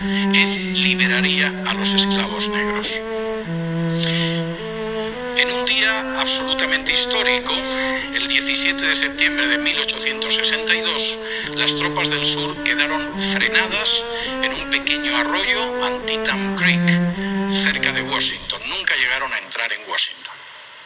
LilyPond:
\new Staff \with { instrumentName = "cello" } { \time 4/4 \tempo 4 = 105 g4 fis2 g4 | gis4 a4 e2 | a4 b4 c'2 | b4 c'4 cis'2 |
d'4 a2. | d2 d'4 g8 a8 | ais4 c'8 cis'8 d'4 b4 | a8 g8 f4 g4 c4 | }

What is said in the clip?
él liberaría a los esclavos negros. En un día absolutamente histórico, el 17 de septiembre de 1862, las tropas del sur quedaron frenadas en un pequeño arroyo, Antietam Creek, cerca de Washington. Nunca llegaron a entrar en Washington.